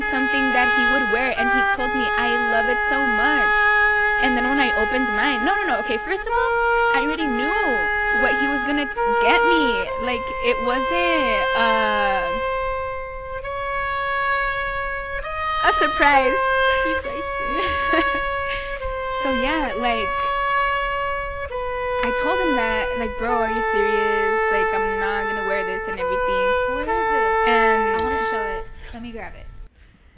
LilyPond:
\new Staff \with { instrumentName = "oboe" } { \time 4/4 \tempo 4 = 67 gis'4. g'8 gis'2~ | gis'2. ais'4 | gis'2 ais'4 c''4~ | c''2. cis''4~ |
cis''4 dis''4 c''4 cis''4~ | cis''4 c''4 cis''2 | b'2 a'2~ | a'4 b'4 a'2 | }